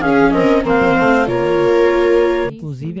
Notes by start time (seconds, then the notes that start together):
0.00 C#4 G#4 F5
0.31 C4 A#4 D#5
0.63 A#3 C4 C5 F5
0.99 A3
1.25 A#3 F4 A#4 C#5